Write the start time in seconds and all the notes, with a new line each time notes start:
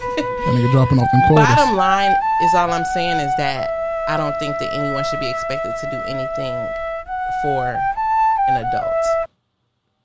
0.00 B4
0.99 G5
1.31 A5
1.76 G5
2.20 A5
2.65 F#5
3.55 E5
7.05 F#5
7.72 G5
7.95 A5
8.37 G5
8.61 F#5
8.81 E5